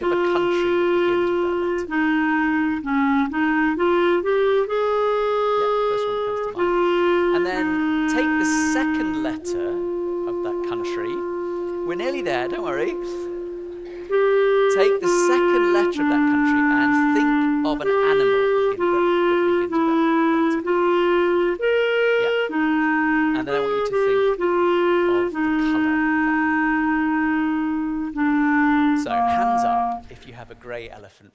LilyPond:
\new Staff \with { instrumentName = "clarinet" } { \time 4/4 \tempo 4 = 64 f'2 dis'4 cis'8 dis'8 | f'8 g'8 gis'2 f'4 | dis'2 f'2~ | f'2. g'4 |
f'4 d'2 g'4 | f'4 e'4 f'4 ais'4 | dis'4 gis'8 g'8 f'4 dis'4~ | dis'2 d'4 ais4 | }